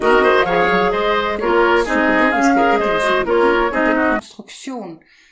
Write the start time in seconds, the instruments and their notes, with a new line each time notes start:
0.00 bassoon D#3, clarinet F#4, oboe A#4, flute D#5
0.23 oboe C5
0.44 bassoon F3, clarinet G#4, oboe C#5, flute F5
0.71 bassoon F#3
0.91 bassoon G#3, oboe C5, flute D#5
1.39 bassoon A#3, clarinet F4, oboe A#4, flute C#5
1.84 bassoon C4, clarinet D#4, oboe G#4, flute D#5
2.31 bassoon C#4, clarinet C#4, flute F5
2.55 clarinet G#4, oboe A#4
2.77 bassoon G#3, oboe C5, flute D#5
3.01 clarinet F#4
3.24 bassoon A#3, clarinet F4, oboe A#4, flute C#5
3.70 bassoon C4, clarinet D#4, oboe G#4, flute D#5
3.96 oboe F#4